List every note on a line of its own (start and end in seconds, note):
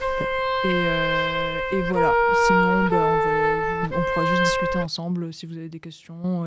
0.00 1.94 C5
1.94 2.90 A#4
2.90 3.87 A4
3.91 4.86 C5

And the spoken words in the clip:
Super. Et, euh, et, voilà. Sinon, ben, on, va, vous, on pourra juste discuter ensemble si vous avez des questions